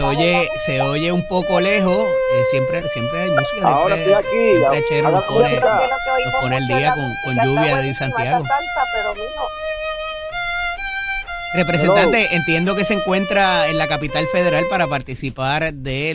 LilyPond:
\new Staff \with { instrumentName = "violin" } { \time 4/4 \tempo 4 = 128 dis''2. d''4 | c''2 d''2 | dis''8 d''8 c''4 ais'4 dis''4 | f''2 g''2~ |
g''2 f''4. dis''8~ | dis''2 f''4 g''4 | f''2 g''4 dis''4 | d''2 c''2 | }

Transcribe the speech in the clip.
oye, se oye un poco lejos. eh, siempre, siempre hay música. Ahora Siempre, estoy aquí, siempre haga nos pone, nos el día con, lluvia de Santiago. Representante, entiendo que se encuentra en la capital federal para participar de